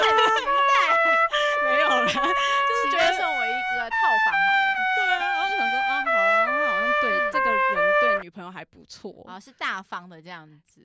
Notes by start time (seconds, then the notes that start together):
0.00 A4
0.45 C#5
0.87 E5
1.31 D5
2.14 C#5
2.99 F#5
3.90 A5
4.32 G5
4.75 F#5
5.19 G5
6.05 E5
6.46 D5
7.33 C5
7.75 D5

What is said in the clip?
很期待，没有了，就是觉得送我一个套房好了。对啊，然后想说啊，好好像对、嗯、这个人对女朋友还不错啊，是大方的这样子。